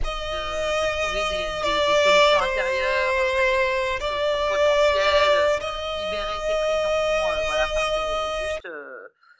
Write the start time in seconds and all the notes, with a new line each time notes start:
0.04 D#5
1.63 D5
2.39 C5
4.00 D5
5.60 D#5